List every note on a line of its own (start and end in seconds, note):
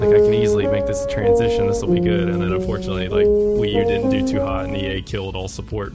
0.00 0.62 G#3
0.62 1.22 C#4
1.22 1.84 A#3
1.86 2.47 F3
2.47 3.09 F#3
3.10 3.72 G#3
3.74 4.02 A#3
4.02 4.32 C4
4.32 4.94 C#4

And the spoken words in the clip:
Like I can easily make this a transition. This will be good. And then unfortunately, like Wii U didn't do too hot, and EA killed all support